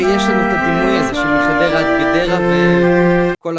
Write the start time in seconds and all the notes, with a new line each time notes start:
0.00 G3 G4 E5
0.07 A#3
0.59 A3 C4
1.11 A#3 D4 F4 D5
1.68 E4 G4
2.25 F3 F4 A4 C5
2.81 G4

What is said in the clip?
יש לנו את הדימוי הזה של מחדרה עד גדרה, וכל